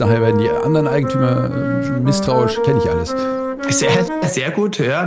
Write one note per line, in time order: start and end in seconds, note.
0.02 1.01 A#3
1.01 1.49 C4
1.49 2.00 C#4
2.04 2.28 G3
2.28 2.54 A3
2.54 3.05 A#3
3.05 3.56 C4
3.57 3.81 C#4
3.81 4.06 A#3
4.07 4.30 D#4